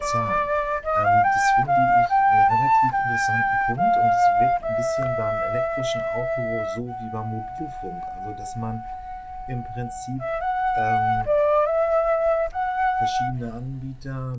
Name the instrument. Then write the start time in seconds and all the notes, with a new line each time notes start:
flute
0.00 D5
0.83 D#5
1.04 F5
1.23 G5
1.66 F5
2.09 G5
2.49 A5
2.91 G5
3.76 F5
4.61 E5
6.79 F#5
10.19 E5
10.40 F#5
11.25 D5
11.66 E5
12.52 F#5